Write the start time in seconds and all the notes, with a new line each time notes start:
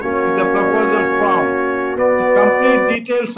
0.00 A#3 C#4 F#4 C#5
1.95 B3 D5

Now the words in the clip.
is the proposal form with complete details